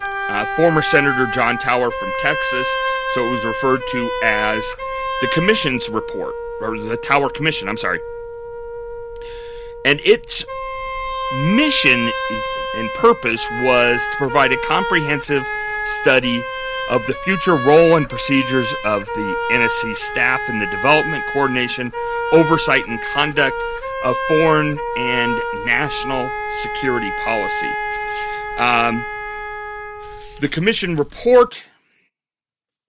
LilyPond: \new Staff \with { instrumentName = "oboe" } { \time 4/4 \tempo 4 = 63 g'2 c''2 | b'4 c''4 ais'2~ | ais'2. c''4~ | c''2 gis'4 ais'4 |
gis'4 c''4 cis''4 c''4 | ais'4 gis'2 ais'4 | gis'8 ais'8 c''4 ais'4 gis'4~ | gis'1 | }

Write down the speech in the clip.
uh, former Senator John Tower from Texas. So it was referred to as the Commission's report, or the Tower Commission, I'm sorry. And its mission and purpose was to provide a comprehensive study of the future role and procedures of the NSC staff in the development, coordination, oversight, and conduct of foreign and national security policy. Um, the Commission report